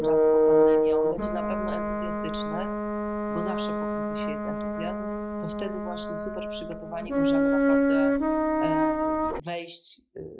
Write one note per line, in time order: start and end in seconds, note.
0.00 1.13 D#3
1.17 7.08 G#3
7.08 8.19 C#4
8.19 9.32 D#4